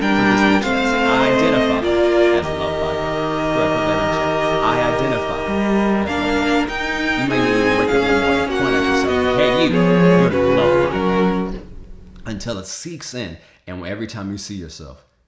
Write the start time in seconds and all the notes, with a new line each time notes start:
0.00 G3 D4 A#4 G5
0.61 A3 C4 C5 F5
1.18 D#5
1.80 A#3 F4 A#4 D5
2.42 D#3 G4 D#5
5.46 G3
6.05 A#3 D4 F5
6.68 D#4 G5
7.28 C4 G#4 G#5
7.87 C#4 F5
8.48 A#3 F#4 F#5
9.07 B3 D#5
9.69 F3 G#4 C#5
10.01 G#3
10.30 C#3 C#4 F#4 B4
10.59 F4
10.90 F#3 F#4 A#4